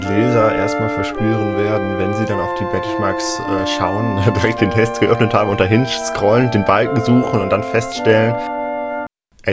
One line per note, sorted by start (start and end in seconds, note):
0.00 1.15 D4
0.00 1.12 A4
0.00 1.15 D5
0.00 1.13 F5
1.12 2.29 E4
1.12 2.26 G4
1.12 3.42 C5
1.12 2.28 G5
2.28 2.83 F4
2.28 5.69 F4
2.28 4.54 A5
2.83 3.39 E4
3.42 3.98 D4
3.42 5.68 D5
3.98 4.54 C4
4.56 6.80 A#3
4.56 6.83 G5
5.69 6.25 E4
5.69 7.95 E5
6.29 6.81 D4
6.80 7.94 A3
6.80 7.95 C4
6.80 9.07 F5
7.94 9.07 B3
7.94 9.07 D4
7.94 9.07 D5